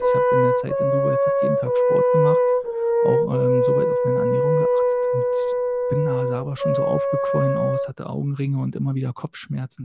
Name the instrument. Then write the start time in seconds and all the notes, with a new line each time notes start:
horn
0.00 B4
0.67 C#5
1.65 B4
2.64 A#4
3.30 B4
6.57 C#5